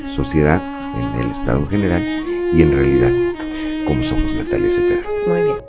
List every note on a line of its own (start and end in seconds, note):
0.00 1.67 C#4
1.72 2.25 D#4
2.25 3.34 F4
3.34 4.45 D#4
4.46 5.02 F4
5.04 5.59 G#4